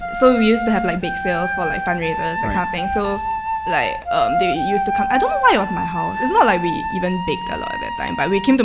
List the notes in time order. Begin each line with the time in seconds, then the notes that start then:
0.00 F5
1.01 G5
2.00 A5
2.76 G5
3.03 A5
4.04 F5
4.54 G5
5.55 A5
7.04 A#5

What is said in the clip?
so we used to have like bake sales for like fundraisers, that Right. kind of thing. So like um, they used to come. I don't know why it was my house. It's not like we even baked a lot at that time, but we came to